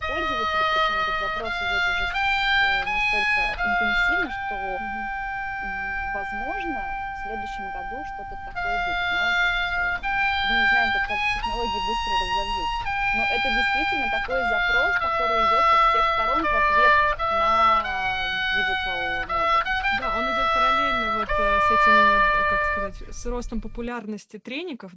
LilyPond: \new Staff \with { instrumentName = "oboe" } { \time 4/4 \tempo 4 = 84 dis''2 f''4 g''4 | gis''4 f''4 g''2~ | g''1 | f''2 g''4. gis''8 |
ais''2 g''2 | f''4 e''2 d''4 | e''4 fis''2 e''8 fis''16 g''16 | e''4.~ e''16 d''2~ d''16 | }